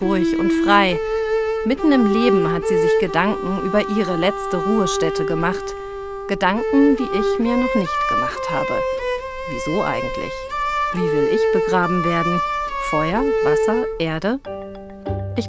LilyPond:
\new Staff \with { instrumentName = "viola" } { \time 4/4 \tempo 4 = 137 e'2 a'2 | g'2 a'4 g'4~ | g'1~ | g'2. a'4 |
g'4 c''4 d''4 c''4~ | c''8 b'8 c''2. | d''4 a'2 d''4~ | d''4 cis''4 a'2 | }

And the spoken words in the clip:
ruhig und frei. Mitten im Leben hat sie sich Gedanken über ihre letzte Ruhestätte gemacht. Gedanken, die ich mir noch nicht gemacht habe. Wieso eigentlich? Wie will ich begraben werden? Feuer, Wasser, Erde? Ich